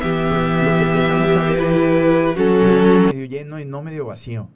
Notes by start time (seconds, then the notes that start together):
0.00 E3 B3 G4 E5
1.57 E4 B4
2.34 F#3 C#4 F#4 A4